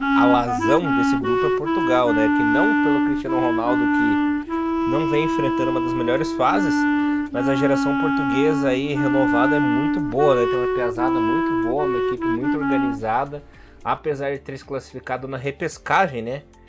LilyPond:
\new Staff \with { instrumentName = "clarinet" } { \time 4/4 \tempo 4 = 148 cis'4 b8 e'8 cis'4 fis'4 | e'4 d'2. | e'4 d'2 e'4~ | e'1 |
d'2 cis'2~ | cis'2 d'2~ | d'4 fis'2 e'4~ | e'4 fis'4 e'8 d'8 cis'4 | }